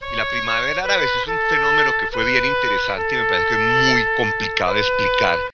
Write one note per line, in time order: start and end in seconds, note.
0.01 0.84 C#5
0.84 1.26 B4
1.27 2.11 A4
2.12 2.96 B4
2.96 4.65 A4
4.66 5.50 B4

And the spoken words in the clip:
Y la primavera árabe es un fenómeno que fue bien interesante y me parece que es muy complicado de explicar.